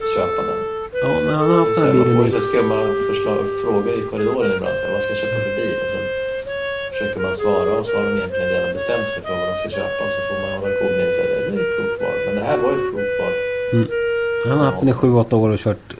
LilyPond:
\new Staff \with { instrumentName = "clarinet" } { \time 4/4 \tempo 4 = 130 a'2 b'4 a'4~ | a'4 g'2.~ | g'4 gis'8 ais'8 c''2~ | c''2 cis''4 c''8 ais'8 |
gis'4 ais'4 c''4 cis''4 | dis''4 cis''2 b'4~ | b'4 ais'4 b'4 fis'4 | b'2 ais'2 | }